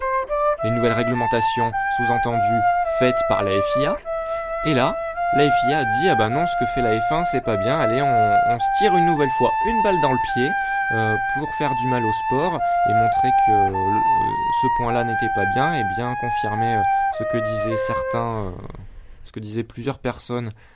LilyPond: \new Staff \with { instrumentName = "flute" } { \time 4/4 \tempo 4 = 105 c''8 d''8 e''4 a''4 g''4 | f''4 e''4 d''4 e''4~ | e''4 f''4 g''4 f''4~ | f''4 e''4 f''4 g''4 |
a''2 g''2 | a''2 f''4 g''4 | a''4 ais''4 g''2 | gis''4 g''4 dis''4 c''4 | }